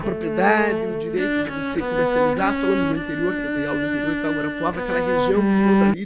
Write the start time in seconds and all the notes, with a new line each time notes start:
0.01 A3
1.17 D4
1.49 C#4
1.79 B3
2.37 C#4
2.95 D4
4.75 B3
5.35 G3